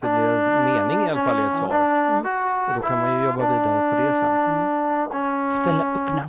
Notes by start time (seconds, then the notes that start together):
0.02 D4
1.12 C#4
1.71 D4
2.24 F#4
2.82 E4
3.40 D4
5.12 C#4